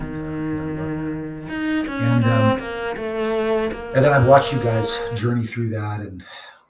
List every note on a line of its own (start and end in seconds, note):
0.00 1.48 D#3
1.48 1.85 D#4
1.87 2.22 C#4
2.22 2.59 C4
2.59 2.96 A#3
2.96 3.70 A3
3.72 5.19 A#3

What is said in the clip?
And uh, and i love that. And um and then i've watched you guys journey through that and